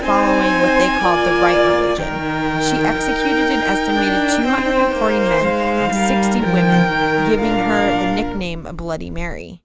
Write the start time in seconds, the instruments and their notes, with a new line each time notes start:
0.00 cello C4, viola D#4, violin C5 G#5
0.98 cello A#3, viola F4, violin D5
1.97 cello D#3, viola D#4, violin A#4 G5
2.97 cello D#4
3.95 cello D4
4.43 cello C4, violin C5
4.91 cello A#3
5.40 cello G#3, violin F5
5.90 cello G3, violin A#4
6.41 cello F3, violin G5
6.88 cello D#3
7.37 cello A#2, viola D4, violin F5